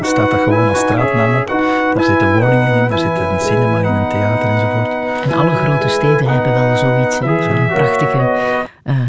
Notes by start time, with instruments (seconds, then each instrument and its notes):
0.00 tuba D#4, trombone F#4, horn B4, trumpet F#5
0.48 tuba E4, trombone E4, trumpet G#5
0.73 tuba D#4, trombone F#4
0.97 tuba C#4, trombone G#4, horn C#5, trumpet E5
1.46 tuba D#4, trombone F#4, horn B4, trumpet F#5
1.94 tuba E4, trombone E4, trumpet G#5
2.41 tuba B3, trombone D#4, trumpet F#5
2.89 tuba E3, trombone E4, trumpet G#5
3.15 tuba F#3
3.42 tuba G#3
3.65 tuba E3
3.83 tuba B3, trombone D#4, trumpet F#5
5.28 tuba E3, trombone E4, trumpet G#5
5.53 tuba F#3
5.79 tuba G#3
6.03 tuba A3
6.26 tuba B3, trombone D#4, trumpet F#5
7.22 tuba E3, trombone G#4, trumpet E5
7.69 tuba A#3, trombone F#4, horn C#5
8.18 tuba B3, trumpet D#5
8.42 horn B4